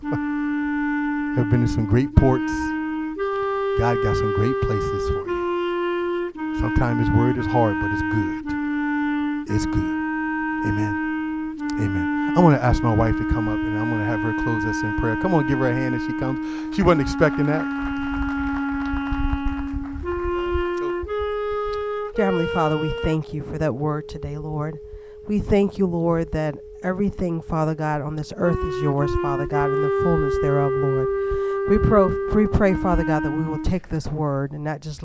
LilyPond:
\new Staff \with { instrumentName = "clarinet" } { \time 4/4 \tempo 4 = 57 d'2 dis'4 g'4~ | g'4 f'4 dis'8 d'8 dis'4 | d'4 dis'2 d'4 | dis'1 |
cis'2. f'4 | gis'4 ais'4 gis'2~ | gis'2. fis'8 f'8 | g'2. dis'4 | }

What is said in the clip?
Ever been in some great ports? God got some great places for you. Sometimes His word is hard, but it's good. It's good. Amen. Amen. I'm going to ask my wife to come up and I'm going to have her close us in prayer. Come on, give her a hand as she comes. She wasn't expecting that. Dear Heavenly Father, we thank you for that word today, Lord. We thank you, Lord, that everything, Father God, on this earth is yours, Father God, and the fullness thereof, Lord. We, pro- we pray, Father God, that we will take this word and not just